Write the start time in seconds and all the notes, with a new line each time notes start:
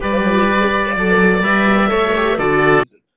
0.00 G3 G4 B4 D5
0.95 F#3 A4 D5
1.42 G3 B4 E5
1.87 A3 A4 C#5
2.15 G4
2.37 D3 F#4 A4 D5